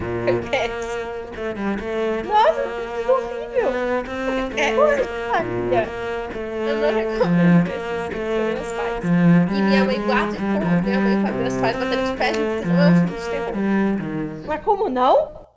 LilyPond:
\new Staff \with { instrumentName = "cello" } { \time 4/4 \tempo 4 = 133 ais,4 ais2 a8 g8 | a4 ais2. | b4 c'4 a4 ais4 | ais,4 ais4 a2 |
f4 ais4 a4 ais4 | f4 g4 gis4 g8 f8 | g4 c4 c'4 a4 | f4 ais4 g4 dis4 | }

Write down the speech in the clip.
Foi péssimo. Nossa, que sido horrível! É. Poxa, família! Eu não recomendo ver esses filmes com meus pais. E minha mãe bate com minha mãe meus pais batendo de pé junto que não é um filme de terror. Mas como não?